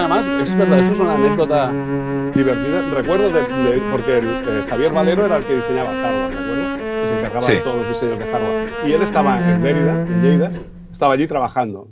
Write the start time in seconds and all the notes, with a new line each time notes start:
0.00 C#4
0.47 F#3
0.92 G#3
1.40 C#3
2.33 C#4
3.06 C4
3.30 B3
3.50 C4
3.75 G#3
3.98 A#3
4.23 C4
4.44 C#4
4.70 A#3
4.92 F#3
5.20 G#3
5.41 A#3
5.85 C4
6.33 C#4
6.79 A3
7.26 A#3
8.21 A3
8.68 A#3
8.89 G#3
9.14 G3
9.37 F3
9.59 E3
10.07 F3